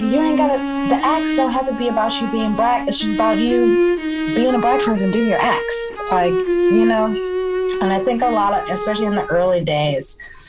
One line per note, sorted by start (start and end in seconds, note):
0.00 0.50 C4
0.52 0.99 C#4
0.99 1.49 D#4
1.49 2.97 C#4
3.00 3.49 D#4
3.49 3.97 F4
3.97 4.47 D#4
4.48 4.95 G#4
4.95 5.94 A#4
5.96 6.21 G#4
6.21 6.45 F#4
6.45 6.94 F4
6.94 8.18 F#4
8.20 8.45 D#4
8.47 9.47 G#4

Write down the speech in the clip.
You ain't gotta. The acts don't have to be about you being black. It's just about you being a black person doing your acts. Like, you know. And I think a lot of, especially in the early days,